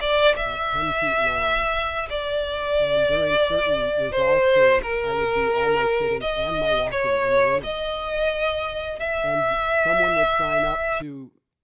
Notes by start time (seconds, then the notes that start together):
0.00 D5
0.36 E5
2.09 D5
4.11 C5
4.82 A#4
6.20 D#5
6.91 C#5
7.63 D#5
8.99 E5